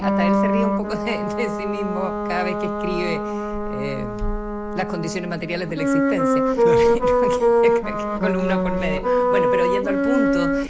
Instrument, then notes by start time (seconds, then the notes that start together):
bassoon
0.00 G3
0.81 G#3
5.74 C#4
6.15 C4
6.56 A#3
6.99 B3
7.39 A#3
7.82 G#3
8.19 F#3
9.01 B3
9.83 C#4